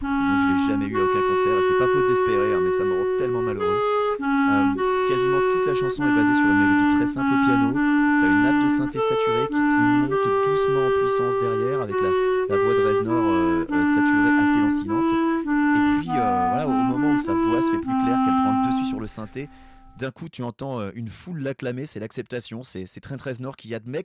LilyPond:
\new Staff \with { instrumentName = "clarinet" } { \time 4/4 \tempo 4 = 101 cis'4. fis'2~ fis'8~ | fis'2 gis'4 cis'4 | fis'2 d'2 | cis'4 d'2 a'4 |
d'4 g'2. | fis'4 g'4 e'4 d'4~ | d'4 e'4 d'4 b4 | c'8 d'8 e'4 c'2 | }